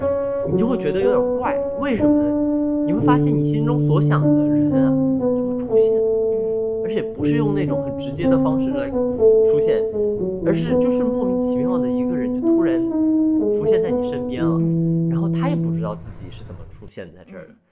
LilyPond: \new Staff \with { instrumentName = "tuba" } { \time 4/4 \tempo 4 = 121 cis'4 fis4 b4 cis'4 | d'2 d2~ | d8 d'4 c'4 b4 a8~ | a2~ a8 d4 cis'8~ |
cis'8 c'4 cis'8 b8 a4. | gis8 fis8 e8 b2~ b8~ | b4 e'4 dis'4 gis8 a8 | b4 e2. | }